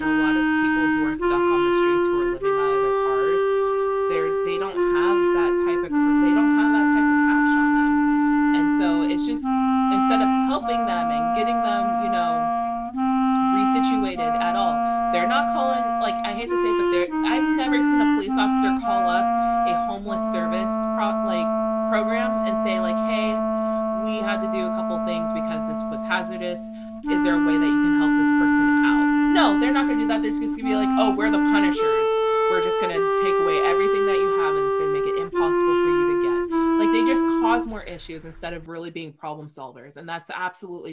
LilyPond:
\new Staff \with { instrumentName = "clarinet" } { \time 4/4 \tempo 4 = 51 dis'4 f'4 g'2 | f'4 d'2. | c'4 ais2 c'4 | ais2 f'8 dis'8 d'8 c'8 |
ais4 a2.~ | a2. d'4~ | d'2 c'8 d'8 a'4 | g'2 f'4 e'4 | }